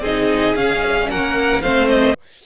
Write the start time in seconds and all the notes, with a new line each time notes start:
0.00 C4 D#4 G#4 D#5
0.55 C#4 F5
1.10 A#3 A#4 F#5
1.61 A3 C4 C5 F5
1.89 D#5